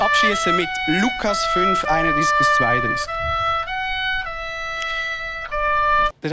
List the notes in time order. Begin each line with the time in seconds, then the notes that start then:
0.00 D5
0.30 E5
0.60 F#5
1.27 E5
1.84 D5
3.06 E5
3.66 F#5
4.25 E5
5.50 D5